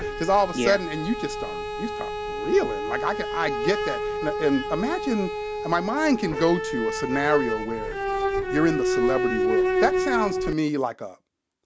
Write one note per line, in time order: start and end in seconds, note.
0.00 6.32 G#4
6.33 7.91 A4
7.91 8.42 G4
8.42 10.53 F#4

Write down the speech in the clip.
Just all of a Yeah. sudden, and you just start you start reeling. Like I can I get that. And, and imagine uh, my mind can go to a scenario where you're in the celebrity world. That sounds to me like a